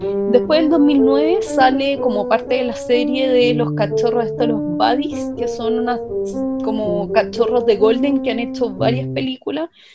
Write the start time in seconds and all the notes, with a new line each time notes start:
0.00 G3
0.50 C4
0.71 B3
0.96 A3
1.46 D4
1.70 C#4
1.96 B3
2.47 C#4
2.92 D4
3.41 D3
3.89 A3
4.37 D4
5.11 C4
5.37 A#3
5.61 A3
5.84 A#3
6.09 G3
6.32 C4
6.84 F3
7.08 G3
7.34 A3
7.56 A#3
7.78 C4
8.79 C3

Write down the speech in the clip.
Después del 2009 sale como parte de la serie de los cachorros estos, los buddies, que son unas como cachorros de Golden que han hecho varias películas,